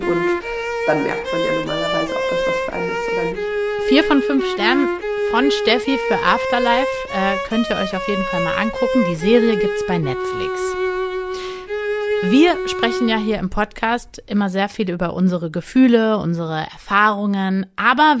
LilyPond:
\new Staff \with { instrumentName = "violin" } { \time 4/4 \tempo 4 = 144 f'4 ais'2 c''4 | d''4 c''4. ais'4. | gis'2~ gis'8 fis'8 f'4 | gis'2 ais'4 c''4~ |
c''4 cis''4 dis''4 cis''4~ | cis''4 c''4 gis'2 | fis'1 | gis'2 fis'2 | }